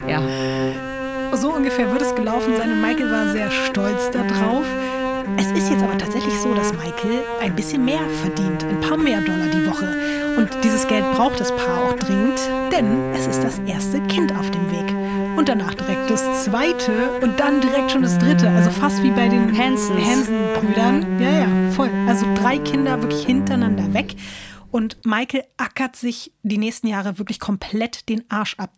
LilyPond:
\new Staff \with { instrumentName = "cello" } { \time 4/4 \tempo 4 = 80 c4 c'4 b4 a8 dis'8 | d'8 c'8 b8 g8 c'4 g4 | gis4 ais4 dis2 | dis'4 d'4 c'4 b4 |
c'4 c4 g2~ | g4 c'4 b4 c'4 | f4 g4 gis4 a8 g8 | fis4 g4 d4 g,4 | }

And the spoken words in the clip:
Ja. So ungefähr wird es gelaufen sein und Michael war sehr stolz darauf. Es ist jetzt aber tatsächlich so, dass Michael ein bisschen mehr verdient, ein paar mehr Dollar die Woche. Und dieses Geld braucht das Paar auch dringend, denn es ist das erste Kind auf dem Weg. Und danach direkt das zweite und dann direkt schon das dritte. Also fast wie bei den Hansen-Brüdern. Ja, ja, voll. Also drei Kinder wirklich hintereinander weg. Und Michael ackert sich die nächsten Jahre wirklich komplett den Arsch ab.